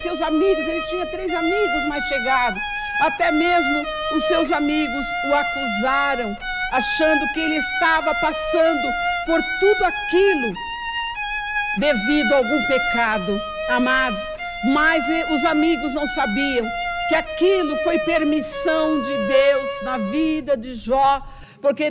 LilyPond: \new Staff \with { instrumentName = "violin" } { \time 4/4 \tempo 4 = 94 dis''2 f''4 fis''4 | gis''4 f''4 dis''4 f''4~ | f''2 fis''8 gis''4 fis''8~ | fis''8 f''8 dis''8 f''4 fis''4 gis''8~ |
gis''8 ais''4 gis''4 fis''4 f''8~ | f''8 dis''2 f''4.~ | f''4 fis''4 f''4 dis''4~ | dis''4 cis''2. | }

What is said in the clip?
seus amigos, ele tinha três amigos mais chegados, até mesmo os seus amigos o acusaram, achando que ele estava passando por tudo aquilo devido a algum pecado, amados. Mas eh, os amigos não sabiam que aquilo foi permissão de Deus na vida de Jó, porque